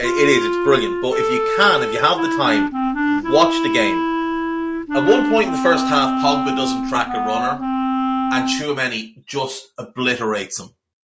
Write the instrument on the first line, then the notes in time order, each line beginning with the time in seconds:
clarinet
0.01 F4
1.09 A4
2.15 E4
2.42 D4
2.71 C4
2.94 D4
3.22 E4
4.87 D4
5.41 C4
7.04 B3
7.57 C4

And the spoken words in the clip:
It is. It's brilliant. But if you can, if you have the time, mm. watch the game. At one point in the first half, Pogba doesn't track a runner, and Tchouameni just obliterates him.